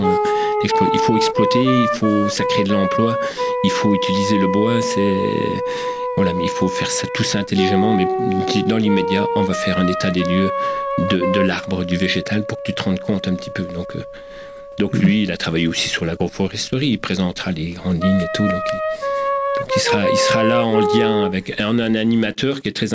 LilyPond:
\new Staff \with { instrumentName = "saxophone" } { \time 4/4 \tempo 4 = 90 gis'4 a'4 b'8 d''8 cis''8 b'8 | cis''4 b'2.~ | b'2.~ b'16 fis'8.~ | fis'4~ fis'16 ais'4 dis''4 cis''8.~ |
cis''8. c''8 cis''2~ cis''8.~ | cis''1~ | cis''2. dis''4~ | dis''8 cis''4 c''16 ais'16 c''4 gis'4 | }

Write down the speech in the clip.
Hein. Il faut exploiter, il faut, ça crée de l'emploi, il faut utiliser le bois, c'est voilà, mais il faut faire ça tout ça intelligemment. Mais dans l'immédiat, on va faire un état des lieux de, l'arbre, du végétal, pour que tu te rendes compte un petit peu. Donc, euh, donc lui, il a travaillé aussi sur l'agroforesterie. Il présentera les grandes lignes et tout. Donc, donc il sera, il sera là en lien avec un, un animateur qui est très